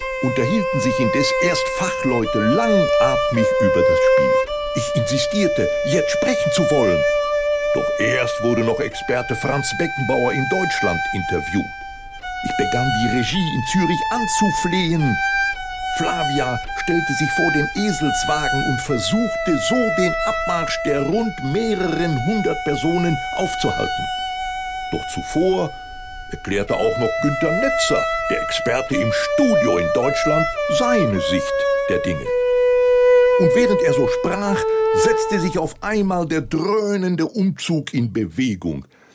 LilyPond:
\new Staff \with { instrumentName = "violin" } { \time 4/4 \tempo 4 = 54 c''2 d''4 c''4 | d''1 | g''2. fis''4 | a''4. g''8 fis''4 g''4 |
fis''4 e''2 fis''4~ | fis''1 | e''2 d''4 e''8 d''8 | cis''4 b'2 a'4 | }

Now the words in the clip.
unterhielten sich indes erst Fachleute langatmig über das Spiel. Ich insistierte, jetzt sprechen zu wollen. Doch erst wurde noch Experte Franz Beckenbauer in Deutschland interviewt. Ich begann die Regie in Zürich anzuflehen. Flavia stellte sich vor den Eselswagen und versuchte so den Abmarsch der rund mehreren hundert Personen aufzuhalten. Doch zuvor erklärte auch noch Günter Netzer, der Experte im Studio in Deutschland, seine Sicht der Dinge. Und während er so sprach, setzte sich auf einmal der dröhnende Umzug in Bewegung.